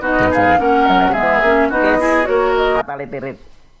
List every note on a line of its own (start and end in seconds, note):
0.00 0.56 B3
0.00 0.57 D#4
0.00 0.29 F#4
0.00 0.32 D#5
0.30 0.59 G#4
0.30 0.59 F5
0.57 0.87 A#3
0.57 1.13 C#4
0.57 1.11 A#4
0.57 1.13 F#5
0.88 1.13 F#3
1.11 1.41 G#3
1.11 1.44 B3
1.11 1.68 G#4
1.11 1.69 E5
1.41 1.70 A#3
1.41 1.71 C#4
1.69 2.26 B3
1.69 1.99 D#4
1.69 1.97 F#4
1.69 2.25 D#5
1.99 2.23 E4
1.99 2.28 G#4
2.23 2.81 A#3
2.23 2.79 F#4
2.23 2.81 A#4
2.23 2.53 C#5
2.56 2.81 D#5